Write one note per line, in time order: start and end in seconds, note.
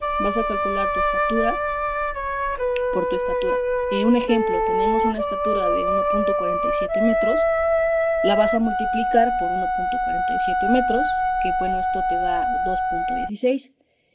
0.00 2.14 D5
2.14 2.57 C#5
2.58 4.28 B4
4.28 5.14 A4
5.17 6.87 D5
6.87 8.58 E5
8.58 13.29 F#5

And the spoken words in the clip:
Vas a calcular tu estatura por tu estatura. Eh, un ejemplo, tenemos una estatura de 1.47 metros, la vas a multiplicar por 1.47 metros, que bueno, esto te da 2.16